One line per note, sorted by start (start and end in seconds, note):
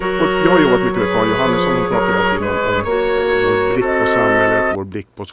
0.00 1.41 F#3
0.00 0.95 F#4
0.00 0.93 A#4
0.00 3.81 C#5
0.93 2.86 G#4
0.93 1.88 B4
1.42 1.89 F3
1.89 2.37 F#3
1.89 2.38 A#4
2.39 2.84 G#3
2.39 2.83 B4
2.83 3.79 A#3
2.83 4.75 F#4
2.83 3.79 C#5
3.80 4.75 C4
3.80 4.75 A4
3.80 4.75 D#5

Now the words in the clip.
Och jag har jobbat mycket med Karin Johannesson. Hon pratar hela tiden om, om eh, vår blick på samhället, vår blick på oss